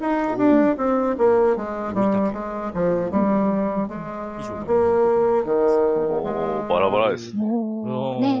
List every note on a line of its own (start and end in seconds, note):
0.00 0.37 D#4
0.37 0.76 D4
0.77 1.15 C4
1.18 1.56 A#3
1.56 1.93 G#3
1.93 2.32 G3
2.32 2.71 G#3
2.73 3.10 F3
3.10 3.88 G3
3.88 4.66 G#3
4.66 5.44 A#3
5.44 6.22 D#3
6.23 7.01 G#3